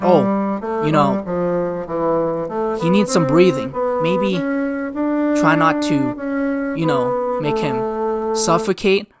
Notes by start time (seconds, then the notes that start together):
0.00 G3
0.60 A3
0.90 G3
1.25 F3
1.86 E3
2.48 A3
2.78 B3
3.06 C4
3.73 B3
4.30 C#4
4.94 D4
6.16 C#4
6.81 B3
7.42 A3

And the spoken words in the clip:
oh, you know, he needs some breathing. Maybe try not to, you know, make him suffocate,